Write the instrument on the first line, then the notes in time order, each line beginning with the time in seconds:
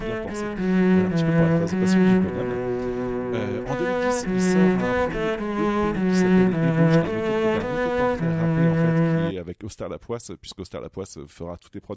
cello
0.00 A3
0.29 G#3
0.58 F#3
1.10 E3
1.71 F#3
2.26 B2
3.66 B3
4.25 F#3
4.80 B3
5.13 A3
5.38 G#3
5.95 F#3
6.52 E3
7.05 A3
7.61 B3
8.19 E3